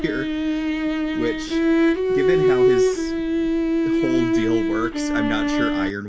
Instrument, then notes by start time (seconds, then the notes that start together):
viola
0.00 D#4
1.50 E4
1.95 F#4
2.95 E4
4.92 D4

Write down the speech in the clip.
here, which given how his whole deal works, I'm not sure iron